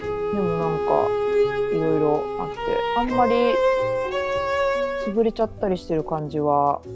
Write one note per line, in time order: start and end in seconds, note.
0.00 2.55 G#4
2.55 3.07 A#4
3.09 4.11 C5
4.11 5.14 C#5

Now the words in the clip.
でもなんかいろいろあってあんまり潰れちゃったりしてる感じは